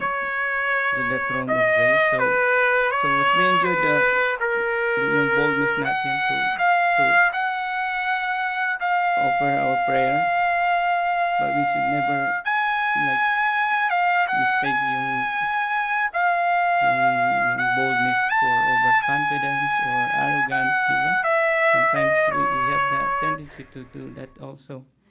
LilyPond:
\new Staff \with { instrumentName = "trumpet" } { \time 4/4 \tempo 4 = 82 cis''2 dis''4 b'4 | cis''4 b'4 ais'2 | fis''4 f''4 fis''2 | f''1~ |
f''4 gis''2 f''8 fis''8 | gis''2 f''2 | fis''4 a''4 gis''2 | fis''4 e''4 dis''8 cis''4. | }